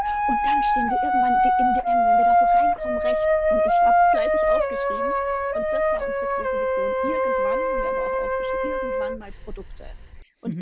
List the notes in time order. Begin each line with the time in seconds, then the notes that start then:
0.00 G#5
0.89 F#5
1.83 F5
2.77 D#5
3.68 F5
4.14 D#5
4.60 C#5
5.53 D#5
5.99 C#5
6.42 C5